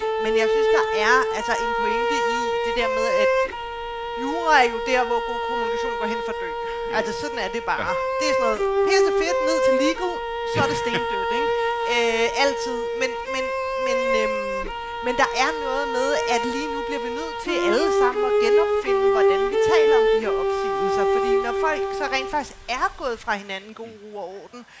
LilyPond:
\new Staff \with { instrumentName = "violin" } { \time 4/4 \tempo 4 = 86 a'2 ais'2 | c''4 ais'2.~ | ais'2.~ ais'16 c''8.~ | c''16 g'4 c''4 ais'4.~ ais'16~ |
ais'2. c''4~ | c''4 ais'2.~ | ais'4 f'8 g'8 gis'4 g'4 | a'4 g'2. | }